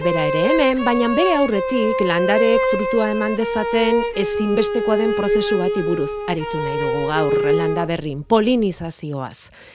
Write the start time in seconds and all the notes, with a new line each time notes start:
0.00 C5
0.77 C#5
1.51 C5
3.38 A#4
4.13 G#4
6.38 A#4
7.12 G#4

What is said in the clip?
bera ere hemen, baina bere aurretik landarek frutua eman dezaten ezinbestekoa den prozesu bati buruz aritu nahi dugu gaur landa berrin polinizazioaz.